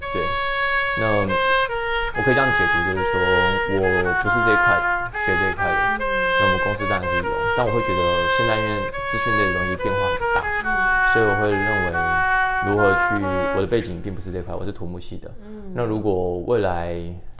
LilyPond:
\new Staff \with { instrumentName = "oboe" } { \time 4/4 \tempo 4 = 141 cis''2. c''4 | ais'4 gis'2 ais'4~ | ais'4 gis'8 fis'8 f'2 | gis'4 g'4 c''2 |
cis''8 c''8 ais'4 c''2~ | c''4 cis''2 b'4 | ais'8 gis'8 fis'2 gis'4 | fis'2 f'4 cis'4 | }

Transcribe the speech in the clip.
对，那我可以这样解读，就是说我不是这一块学这一块的，嗯，那我们公司当然是有，但我会觉得现在因为资讯类的东西变化很大，嗯，所以我会认为如何去我的背景并不是这块，我是土木系的，嗯，那如果未来